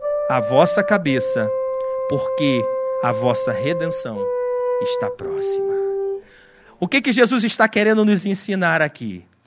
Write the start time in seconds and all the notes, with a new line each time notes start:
0.00 D5
1.06 C5
4.14 B4
5.19 G4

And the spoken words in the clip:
a vossa cabeça, porque a vossa redenção está próxima. O que, que Jesus está querendo nos ensinar aqui?